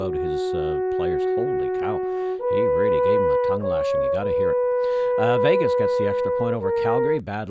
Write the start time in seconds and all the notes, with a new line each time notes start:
0.00 F#4
2.39 B4
3.60 C#5
4.20 B4
6.60 A#4